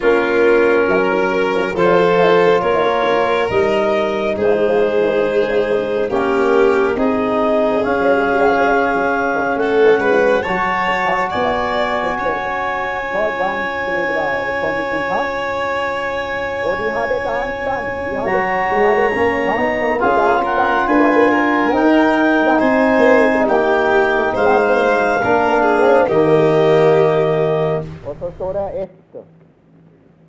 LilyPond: <<
  \new Staff \with { instrumentName = "clarinet" } { \time 4/4 \tempo 4 = 69 ais'2 c''4 cis''4 | dis''4 c''2 ais'4 | dis''4 f''2 fis''4 | a''4 gis''2.~ |
gis''1~ | gis''4 ais''2 f''8 fis''8 | gis''4 g''4 gis''4 g''4 | f''2 dis''2 | }
  \new Staff \with { instrumentName = "violin" } { \time 4/4 f'4 ais'4 a'4 ais'4~ | ais'4 gis'2 g'4 | gis'2. a'8 b'8 | cis''4 d''4 cis''2~ |
cis''1~ | cis''2. gis'8 ais'8 | b'8 ais'4. c''4 g'4 | c''4 ais'8 gis'8 g'2 | }
  \new Staff \with { instrumentName = "trombone" } { \time 4/4 cis'2 f'2 | dis'2. cis'4 | dis'4 cis'2. | fis'2. f'4~ |
f'1~ | f'4 fis'4 cis'8 dis'8 f'4~ | f'4 dis'2.~ | dis'4 d'4 ais2 | }
  \new Staff \with { instrumentName = "tuba" } { \time 4/4 ais4 fis4 f4 ais4 | g4 gis2 ais4 | c'4 cis'2 a8 gis8 | fis4 b4 cis'2~ |
cis'1~ | cis'4 fis8 gis8 ais8 b8 cis'4 | d'4 dis'4 c'4 ais4 | gis4 ais4 dis2 | }
>>